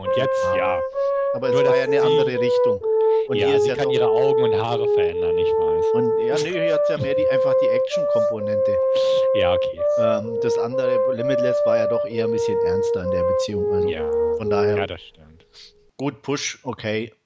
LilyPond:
\new Staff \with { instrumentName = "horn" } { \time 4/4 \tempo 4 = 129 c''2 cis''4 b'4 | a'4 b'4 a'4 gis'4 | a'2 gis'4 a'4~ | a'2 d''4 c''4~ |
c''4 d''4 c''2~ | c''4 d''4 ais'4 c''4 | d''2 ais'2 | c''4 gis'4 ais'4 gis'4 | }